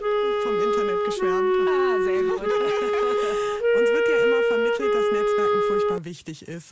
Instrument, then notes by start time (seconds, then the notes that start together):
clarinet
0.00 G#4
1.16 F#4
2.41 G#4
3.59 A#4
4.79 G#4